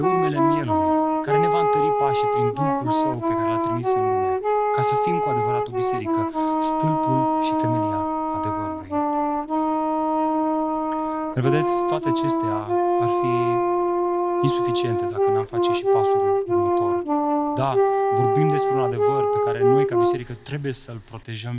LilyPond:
\new Staff \with { instrumentName = "saxophone" } { \time 4/4 \tempo 4 = 95 fis'8 e'8 dis'4 gis'2 | cis'8 dis'8 e'4 fis'4 gis'4~ | gis'4 fis'8 e'8 dis'2~ | dis'2 d'4 dis'4~ |
dis'2 f'4 e'4 | f'1 | g'8 f'8 g'4 f'4 d'4 | g'2 gis'4 g'8 f'8 | }